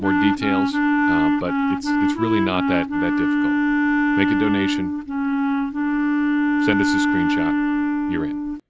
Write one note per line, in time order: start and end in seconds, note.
0.00 0.36 D4
0.37 0.70 C#4
0.70 1.42 D4
1.43 1.79 C#4
1.82 2.14 D4
2.14 2.50 E4
2.50 2.85 C#4
2.88 5.03 D4
5.05 5.72 C#4
5.72 8.57 D4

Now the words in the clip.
more details, uh, but it's it's really not that that difficult. Make a donation, send us a screenshot, you're in.